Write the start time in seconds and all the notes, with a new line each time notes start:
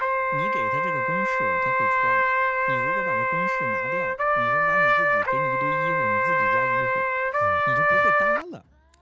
0.00 C5
4.18 D5
5.26 C5
7.33 D5